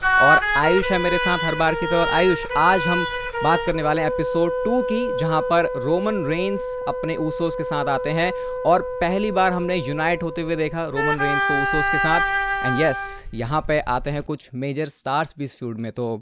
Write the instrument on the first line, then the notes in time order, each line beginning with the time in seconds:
oboe
0.02 F#4
0.40 G#4
0.63 A#4
0.81 B4
1.66 A#4
2.49 B4
3.33 A#4
3.72 B4
10.95 A4
11.17 G4